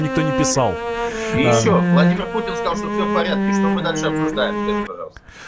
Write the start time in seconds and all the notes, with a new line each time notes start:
0.00 C4
0.57 A#3
1.11 A3
1.63 F3
2.18 A#3
2.73 G#3
3.25 G3
3.79 D#3
4.33 G#3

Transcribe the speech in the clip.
никто не писал. И а... еще, Владимир Путин сказал, что все в порядке. Что мы дальше обсуждаем, скажи, пожалуйста.